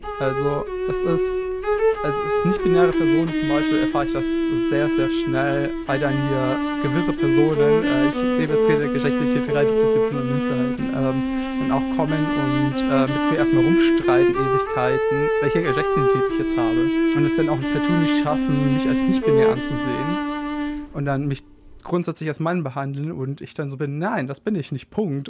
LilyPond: \new Staff \with { instrumentName = "viola" } { \time 4/4 \tempo 4 = 92 gis'4 fis'4. gis'16 a'16 gis'4 | fis'8 e'8 dis'4 e'2~ | e'4 d'2 e'8 a8 | d'8 b8 a8 b4 a4 b8~ |
b8 c'2 d'4 c'8 | d'8 e'4 f'8 g'8 a'4. | g'4 e'2 d'4 | c'4. a8 d'2 | }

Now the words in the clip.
also das ist ist nicht-binäre Personen zum Beispiel, erfahre ich das sehr, sehr schnell, weil dann hier gewisse Personen, äh, ich nehme jetzt hier Geschlechtsidentität rein, um das hier ein bisschen anonym zu halten, ähm, dann auch kommen und äh, mit mir erstmal rumstreiten, Ewigkeiten, welche Geschlechtsidentität ich jetzt habe. Und es dann auch per Tu nicht schaffen, mich als nicht-binär anzusehen und dann mich grundsätzlich als Mann behandeln und ich dann so bin, nein, das bin ich nicht, Punkt.